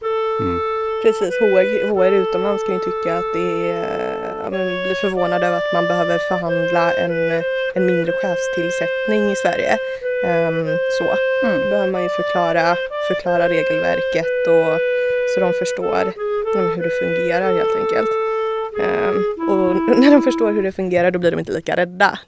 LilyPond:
\new Staff \with { instrumentName = "clarinet" } { \time 4/4 \tempo 4 = 93 a'2 b'4 a'4~ | a'2. cis''4 | d''2 c''4 b'8 c''8 | b'8 c''2. b'8~ |
b'8 c''2 d''4 c''8 | d''8 c''4. b'2~ | b'8 a'8 gis'8 a'8 b'4 a'4~ | a'4 gis'4 e'2 | }